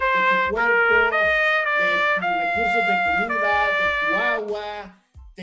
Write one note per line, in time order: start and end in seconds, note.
0.00 0.55 C5
0.56 1.11 A#4
1.11 1.65 D#5
1.65 2.20 D5
2.21 3.28 F5
3.28 4.38 D5